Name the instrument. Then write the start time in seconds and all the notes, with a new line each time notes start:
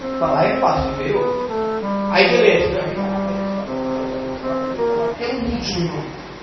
bassoon
0.00 C4
1.12 B3
1.48 A3
1.81 G3
2.18 F3
2.95 G3
3.65 C3
4.41 C4
4.76 A#3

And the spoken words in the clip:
Falar é fácil, entendeu? Aí beleza, até o último, irmão.